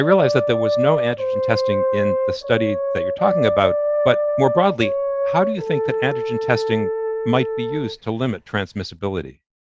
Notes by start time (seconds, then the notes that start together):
0.00 D5
1.17 C5
2.41 C#5
3.18 D5
4.79 C#5
5.57 A4